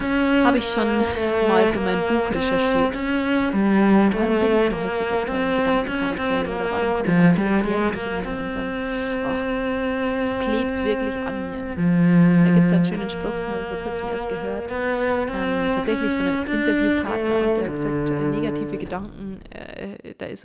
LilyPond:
\new Staff \with { instrumentName = "cello" } { \time 4/4 \tempo 4 = 102 cis'4 ais4 a4 ais4 | c'4 cis'4 g4 a4 | ais4 c'4 cis'8 c'8 ais4 | f8 g8 gis8 ais8 c'2~ |
c'1 | f2 ais2~ | ais4 b4 c'4 cis'4 | d'4 a4 d2 | }